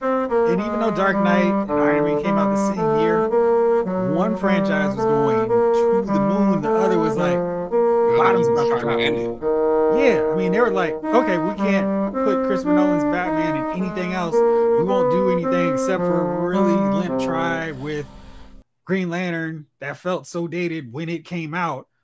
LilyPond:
\new Staff \with { instrumentName = "bassoon" } { \time 4/4 \tempo 4 = 109 c'8 ais8 gis4 g4 d4 | g4 a4 ais4 fis4 | g4 a4 ais4 g4 | a4 f4 ais2 |
ais,4 dis2. | dis'4 g4 c'4 d'4 | dis'4 gis4 ais4 b4 | c'4 f4 g4 c4 | }